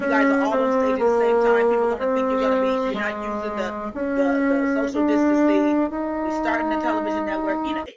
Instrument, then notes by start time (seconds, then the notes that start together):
bassoon
0.00 C#4
0.51 C4
0.98 A#3
1.98 C4
2.93 G#3
3.93 C#4
4.92 D4
5.90 D#4